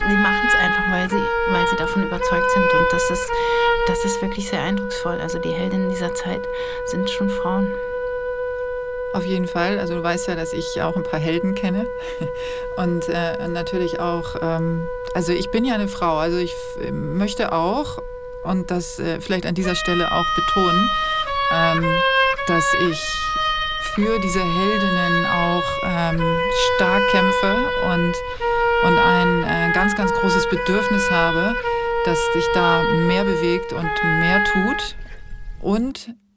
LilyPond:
\new Staff \with { instrumentName = "oboe" } { \time 4/4 \tempo 4 = 55 gis'4 ais'4 b'4 ais'4 | b'1~ | b'1~ | b'1~ |
b'2 dis''4. cis''8 | c''8 cis''8 dis''4 cis''2 | b'2 ais'4 gis'8 ais'8 | b'4 ais'2 gis'4 | }